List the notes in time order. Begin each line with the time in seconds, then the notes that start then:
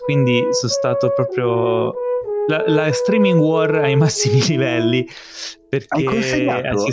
0.00 B4
0.67 C#5
1.28 F#4
1.93 B4
2.24 G#4
2.56 A4
2.86 B4
3.49 A4
4.15 G#4
4.46 E4